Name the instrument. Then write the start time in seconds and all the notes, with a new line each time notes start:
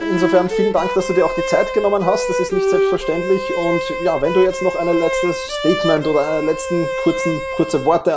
violin
0.00 E4
0.49 A4
0.75 B4
0.98 C5
2.00 B4
2.50 G4
3.00 C5
4.23 B4
4.49 C5
5.48 D5
6.00 C5